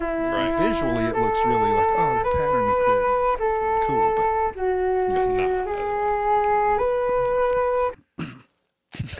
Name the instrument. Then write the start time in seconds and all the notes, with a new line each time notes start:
flute
0.00 E4
1.13 A4
2.23 B4
3.39 A4
4.55 F#4
5.66 G#4
6.78 B4